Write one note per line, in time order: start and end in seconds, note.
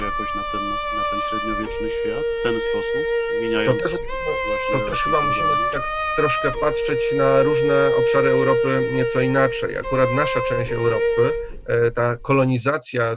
0.00 1.64 D5
1.65 4.08 A#4
4.08 4.91 C5
4.91 5.73 D5
5.75 6.54 D#5
6.54 9.83 A#4
9.83 10.65 C5
10.68 11.50 A#4